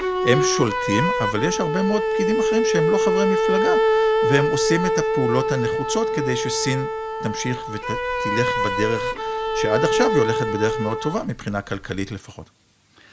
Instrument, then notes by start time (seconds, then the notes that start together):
violin
0.00 F#4
0.68 B4
1.35 A4
7.82 B4
9.16 A4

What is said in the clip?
הם שולטים, אבל יש הרבה מאוד פקידים אחרים שהם לא חברי מפלגה, והם עושים את הפעולות הנחוצות כדי שסין תמשיך ותלך בדרך שעד עכשיו היא הולכת בדרך מאוד טובה, מבחינה כלכלית לפחות.